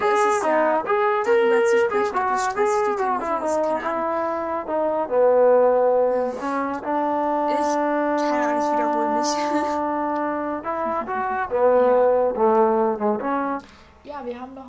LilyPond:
\new Staff \with { instrumentName = "trombone" } { \time 4/4 \tempo 4 = 141 gis'4 dis'4 gis'4 ais'4~ | ais'8 gis'8 fis'4 gis'4 fis'8 e'8 | dis'4 e'2 dis'4 | b2. cis'4 |
d'1~ | d'1~ | d'4 e'4 fis'4 b4~ | b4 a4. gis8 cis'4 | }